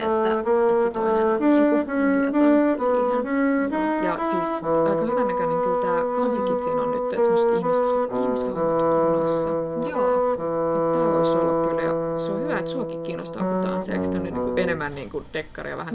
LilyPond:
\new Staff \with { instrumentName = "bassoon" } { \time 4/4 \tempo 4 = 130 a4 ais4 a4 d'4 | cis'4 d'4 b4 cis'4 | dis'4 e'4 e4 b4~ | b2.~ b8 ais8~ |
ais8 b4 b,4 e4.~ | e4. b4 e4.~ | e1~ | e4 fis4 fis,4 b,4 | }